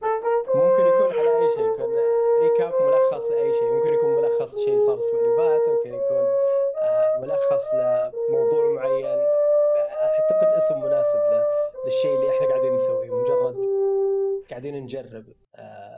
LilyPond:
\new Staff \with { instrumentName = "horn" } { \time 4/4 \tempo 4 = 133 a'8 ais'8 c''4. ais'4 a'8 | ais'2 c''4 ais'4~ | ais'2 gis'4 ais'4~ | ais'4 cis''2 dis''4 |
cis''4 dis''4 ais'4. c''8 | d''2 dis''2 | d''2 c''2~ | c''4 b'4 g'2 | }